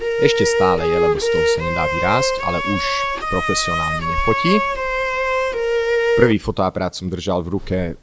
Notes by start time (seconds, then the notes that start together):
0.00 A#4
0.78 G#4
1.21 A#4
1.60 C5
2.39 C#5
3.21 D#5
4.00 C#5
4.76 C5
5.53 A#4